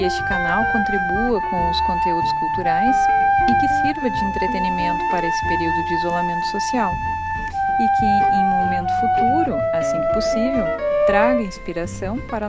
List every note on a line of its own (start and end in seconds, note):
0.00 1.30 G5
1.34 2.62 A5
2.62 3.92 G5
3.92 7.51 A5
7.51 8.82 G5
8.82 9.47 F#5
9.49 10.78 E5
10.78 11.43 D5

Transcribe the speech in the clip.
este canal contribua com os conteúdos culturais e que sirva de entretenimento para esse período de isolamento social. E que, em um momento futuro, assim que possível, traga inspiração para